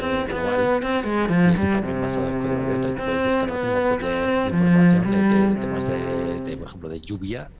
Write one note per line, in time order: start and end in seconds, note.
0.00 0.26 C4
0.31 0.82 B3
0.82 1.04 C4
1.04 1.28 G#3
1.28 1.54 F3
1.56 1.82 G3
1.82 2.97 C3
2.98 3.48 C4
3.48 3.99 B3
4.01 4.51 C4
4.51 5.02 F3
5.04 5.55 G3
5.55 6.57 C3